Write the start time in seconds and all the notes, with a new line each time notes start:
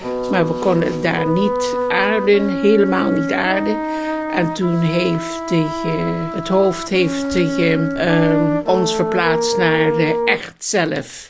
0.00 B2
1.14 B3
2.30 C#4
3.44 D#4
4.60 E4
6.92 C#4
8.06 D4
8.64 A3
9.22 A#3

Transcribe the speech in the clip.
Maar we konden daar niet aarden, helemaal niet aarden. En toen heeft eh, het hoofd heeft de, eh, ons verplaatst naar eh, Echt zelf.